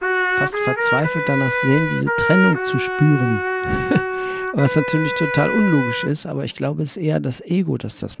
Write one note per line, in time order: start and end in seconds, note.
0.01 0.52 F#4
0.52 0.76 G#4
0.76 1.01 A#4
1.03 2.04 B4
2.06 2.54 A#4
2.54 4.57 F#4
4.57 6.10 B4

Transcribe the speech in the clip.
fast verzweifelt danach sehen, diese Trennung zu spüren. Was natürlich total unlogisch ist, aber ich glaube, es ist eher das Ego, das das